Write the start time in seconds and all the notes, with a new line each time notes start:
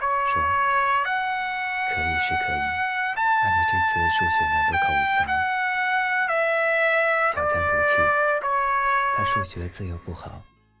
0.00 C#5
1.04 F#5
3.16 A5
4.72 G5
5.27 F#5
6.28 E5
7.35 D5
8.42 C#5